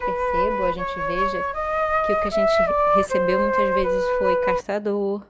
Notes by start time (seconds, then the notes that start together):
0.00 B4
0.77 C#5
1.53 D#5
2.31 E5
2.66 D5
3.09 C5
3.83 B4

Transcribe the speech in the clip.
perceba, ou a gente veja que o que a gente recebeu muitas vezes foi castrador,